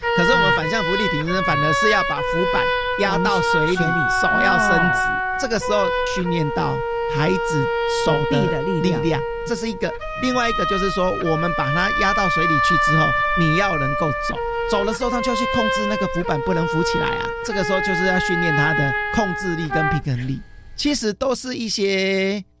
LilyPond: \new Staff \with { instrumentName = "oboe" } { \time 4/4 \tempo 4 = 96 ais'4 b'4 cis''4. b'8~ | b'4 ais'4 fis'2~ | fis'4 b'4 ais'2~ | ais'1 |
dis''2 d''2~ | d''2. ais'4 | c''2 ais'2 | gis'2.~ gis'8 g'8 | }